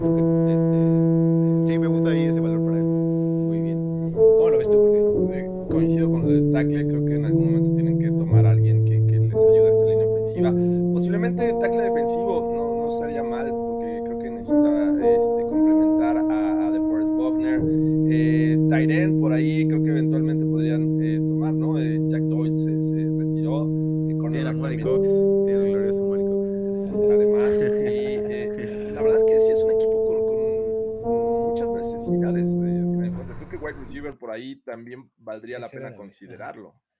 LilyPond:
\new Staff \with { instrumentName = "tuba" } { \time 4/4 \tempo 4 = 58 e1 | a8 gis8 fis8 e8 d4 e4 | a,4 a4 f4 ais4~ | ais2 d'8 ais8 dis'4~ |
dis'4 dis2.~ | dis1 | g2 gis2 | a2 ais4 f4 | }